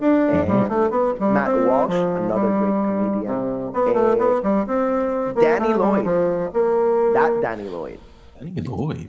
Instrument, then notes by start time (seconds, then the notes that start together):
bassoon
0.00 D4
0.47 G3
0.68 A3
0.90 B3
1.19 G3
1.44 C4
1.87 F3
2.33 G3
3.25 C3
3.73 B3
3.93 A3
4.18 B3
4.43 G3
4.66 C4
5.34 A#3
5.58 A3
5.79 G3
6.04 F3
6.53 A#3